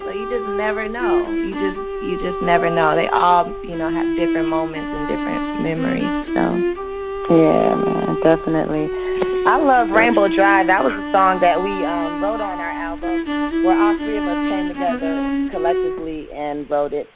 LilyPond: \new Staff \with { instrumentName = "viola" } { \time 4/4 \tempo 4 = 120 g'2 f'8 e'8 d'8 g'8~ | g'2.~ g'8 e'8~ | e'4. d'2 c'8 | d'8 e'8 f'8 g'2~ g'8~ |
g'4. fis'2 e'8~ | e'4. d'2~ d'8~ | d'2 e'8 d'8 e'4 | d'4. cis'16 b16 cis'4 fis'4 | }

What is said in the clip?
So you just never know. You just you just never know. They all, you know, have different moments and different memories. So yeah, man, definitely. I love Rainbow Drive. That was a song that we um wrote on our album where all three of us came together collectively and wrote it.